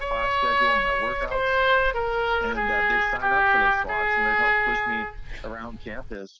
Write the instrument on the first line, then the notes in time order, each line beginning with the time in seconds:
oboe
0.00 C#5
1.30 C5
1.94 A#4
2.55 G#4
3.21 G4
3.88 G#4